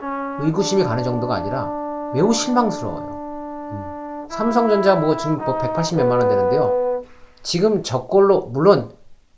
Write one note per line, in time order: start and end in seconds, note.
0.00 0.53 C#4
0.53 4.29 D4
4.29 5.38 E4
5.39 5.93 D#4
5.94 7.02 B3